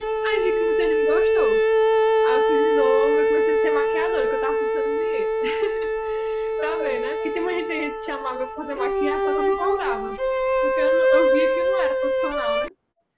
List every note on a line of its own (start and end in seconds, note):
0.00 8.75 A4
8.77 10.18 G4
10.18 12.31 C5
12.31 12.67 D5